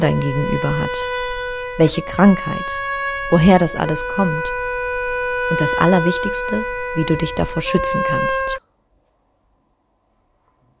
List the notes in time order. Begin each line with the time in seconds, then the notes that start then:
0.00 B4
1.93 C#5
3.82 B4
7.65 C5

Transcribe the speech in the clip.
dein Gegenüber hat, welche Krankheit, woher das alles kommt und das Allerwichtigste, wie du dich davor schützen kannst.